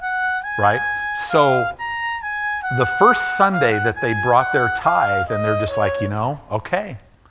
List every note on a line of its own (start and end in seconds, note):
0.00 0.42 F#5
0.42 1.29 G#5
1.29 1.72 F5
1.78 2.21 A#5
2.21 2.62 G#5
2.62 3.49 F#5
3.51 3.70 F5
3.70 3.92 F#5
3.95 4.37 G#5
4.37 4.81 F#5
4.83 5.26 F5
5.27 5.68 D#5
5.68 6.12 C#5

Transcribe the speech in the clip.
right? So, the first Sunday that they brought their tithe, and they're just like, you know, okay,